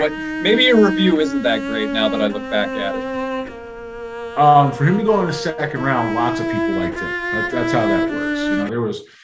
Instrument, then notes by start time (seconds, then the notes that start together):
cello
0.00 D#4
1.16 C#4
2.30 C4
3.47 A#3
5.75 E4
6.95 F4
7.51 E4
8.08 D4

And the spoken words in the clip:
what maybe your review isn't that great now that I look back at it. Um, for him to go in the second round, lots of people liked him. That, that's how that works. You know, there was